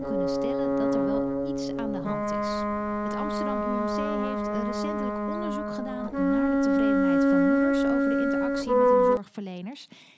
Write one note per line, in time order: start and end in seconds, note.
0.00 2.03 C#3
2.03 6.10 G#3
6.11 8.65 C#4
8.66 9.17 B3